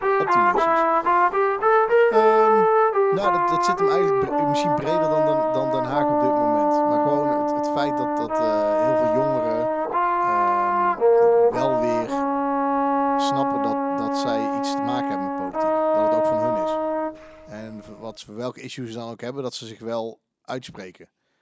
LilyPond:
\new Staff \with { instrumentName = "trombone" } { \time 4/4 \tempo 4 = 112 g'8 f'8 e'4 f'8 g'8 a'8 ais'8 | a'4. g'8 f'4 g'4 | d'4 dis'2 d'4~ | d'2.~ d'8 dis'8~ |
dis'2~ dis'8 f'4.~ | f'8 ais4 dis'4 cis'4.~ | cis'1~ | cis'4 dis'2. | }